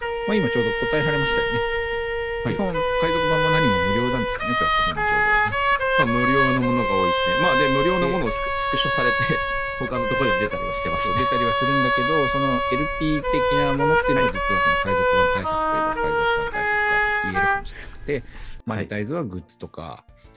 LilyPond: \new Staff \with { instrumentName = "oboe" } { \time 4/4 \tempo 4 = 109 ais'1~ | ais'4 b'2. | dis''4 gis'4 cis''8 c''8 cis''4 | c''2. cis''4~ |
cis''2 c''4 cis''4~ | cis''1 | b'4 ais'8 b'8 cis''4 b'4 | dis'4 ais'4 gis'4. g'8 | }